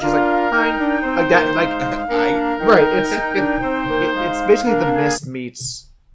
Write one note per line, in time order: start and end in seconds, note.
0.00 0.52 D4
0.00 0.52 F4
0.00 1.01 A#4
0.00 0.51 F5
0.51 0.78 D#4
0.51 2.08 D#4
0.51 1.54 G5
0.78 1.03 D4
1.01 1.28 C4
1.01 2.05 C5
1.28 1.54 A#3
1.55 2.07 G#3
1.55 2.58 F5
2.07 2.57 A#3
2.07 2.59 D4
2.07 3.61 A#4
2.57 3.09 D#3
2.57 4.64 D#4
2.57 4.13 G5
3.10 3.35 D#4
3.35 3.61 D4
3.61 3.87 C4
3.61 4.64 C5
3.87 4.13 A#3
4.13 4.65 G#3
4.13 5.18 F5
4.64 5.16 A#3
4.64 5.16 D4
4.64 4.91 A#4
4.94 5.18 G#4